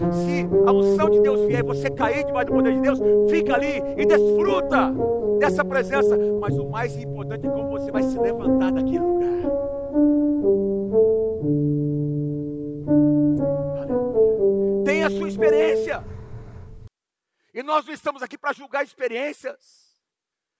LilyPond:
\new Staff \with { instrumentName = "tuba" } { \time 4/4 \tempo 4 = 121 f4 g4 gis4 cis4 | cis'4 c'4 gis4 cis'4 | gis4 cis'8 c'8 ais8 gis8 fis4 | gis4 cis2 cis'4 |
c'8 ais8 c'4 f'4 cis'4 | d'4 g4 a4 d4~ | d2 d'4 cis'4 | b8 a8 g2 a4 | }